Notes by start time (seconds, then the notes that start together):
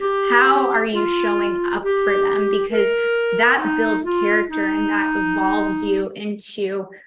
0.00 G4
0.92 F4
1.82 G4
2.70 A#4
3.58 D#4
4.03 F4
4.48 D#4